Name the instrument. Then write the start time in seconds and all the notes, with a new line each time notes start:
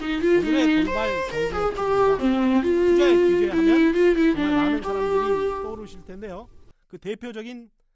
viola
0.00 D#4
0.21 F4
0.42 D#4
0.86 C5
1.31 A#4
1.52 G#4
1.77 G4
2.19 C4
2.62 F4
3.52 E4
3.94 F4
4.15 E4
4.35 D4
4.83 G4